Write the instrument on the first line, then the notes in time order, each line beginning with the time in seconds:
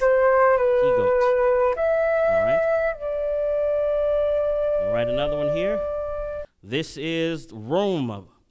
flute
0.00 C5
0.57 B4
1.75 E5
2.93 D5